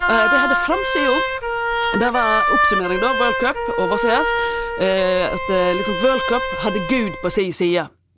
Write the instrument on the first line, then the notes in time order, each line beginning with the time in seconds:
oboe
0.00 F4
0.70 C5
1.41 A#4
2.13 D5
2.82 C5
3.54 A#4
4.96 C5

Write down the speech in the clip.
Uh, de hadde framsida. Det var oppsummering, da. World Cup og Vossajazz. Eh, at eh, liksom World Cup hadde Gud på sin side.